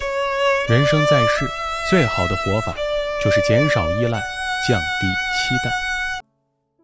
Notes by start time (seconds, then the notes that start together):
0.00 C#5
0.67 D5
1.36 E5
2.76 D5
4.13 F#5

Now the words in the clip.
人生在世，最好的活法就是减少依赖，降低期待。